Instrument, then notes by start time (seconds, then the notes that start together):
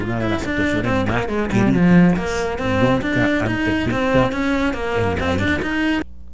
cello
0.00 F4
0.20 E4
0.44 D4
0.84 C4
1.09 A#3
1.28 G#3
1.51 G3
1.73 F3
2.16 A#3
2.58 C4
3.01 D4
3.46 D#4
3.91 C4
4.32 C#4
4.73 A#3
5.19 C4
5.39 D4
5.61 D#4